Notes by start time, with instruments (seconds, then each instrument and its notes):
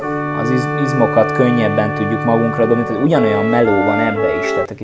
0.00 tuba D3, trombone F#4, horn A4, trumpet D5
2.60 tuba F#3
3.10 tuba A3, trombone C#4, trumpet E5
3.62 trombone D4, tuba D4, trumpet F5
4.13 tuba A3, trombone C#4, trumpet E5
4.41 horn G4